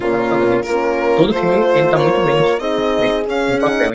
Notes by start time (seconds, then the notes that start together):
0.00 A#2 A#3 C#4 F4
0.62 A#3 F4 A#4
0.69 C#4
1.29 A3 F4 C5
1.95 A#3 C#5
2.28 A#4
2.59 C4 D#4 G#4 D#5
3.27 C#4 F5
3.59 D#4 F#5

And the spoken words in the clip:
esse cara tá fazendo. Ele- todo filme ele tá muito bem no, no papel.